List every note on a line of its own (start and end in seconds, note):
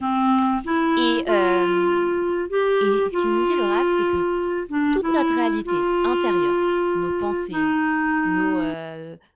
0.00 0.63 C4
0.64 1.24 E4
1.24 2.49 F4
2.49 3.11 G4
3.11 4.67 F4
4.68 5.00 D4
5.00 5.62 E4
5.64 7.49 F4
7.49 8.74 D#4